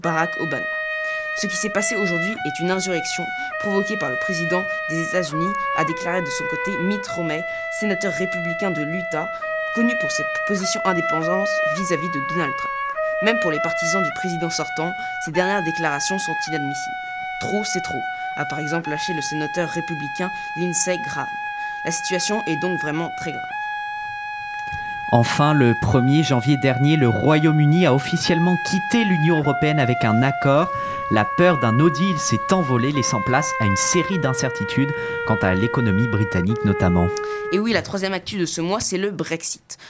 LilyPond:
\new Staff \with { instrumentName = "trumpet" } { \time 4/4 \tempo 4 = 51 dis''4. e''8 fis''4 dis''4~ | dis''8 cis''8 b'4 e''2 | dis''4 e''8 dis''8 cis''4 dis''8 e''8 | fis''4 gis''4 fis''2 |
gis''2.~ gis''8 fis''8 | gis''2 fis''2 | gis''4 f''4 cis''2 | c''4 ais'2 gis'4 | }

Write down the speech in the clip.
Barack Obama. Ce qui s'est passé aujourd'hui est une insurrection provoquée par le président des États-Unis, a déclaré de son côté Mitt Romney, sénateur républicain de l'Utah, connu pour ses positions indépendantes vis-à-vis de Donald Trump. Même pour les partisans du président sortant, ces dernières déclarations sont inadmissibles. Trop, c'est trop, a par exemple lâché le sénateur républicain Lindsey Graham. La situation est donc vraiment très grave. Enfin, le 1er janvier dernier, le Royaume-Uni a officiellement quitté l'Union européenne avec un accord. La peur d'un no deal s'est envolée, laissant place à une série d'incertitudes quant à l'économie britannique notamment. Et oui, la troisième actu de ce mois, c'est le Brexit.